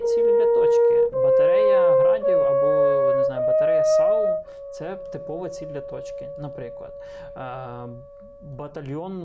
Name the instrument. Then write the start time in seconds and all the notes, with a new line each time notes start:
horn
0.00 A#4
1.12 C5
2.20 C#5
3.33 D#5
4.44 C#5